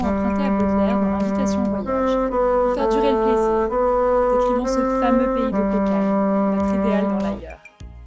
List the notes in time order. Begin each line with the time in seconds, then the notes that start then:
0.02 G3
1.85 C4
2.30 B3
2.77 A3
3.69 B3
4.62 C4
5.51 G3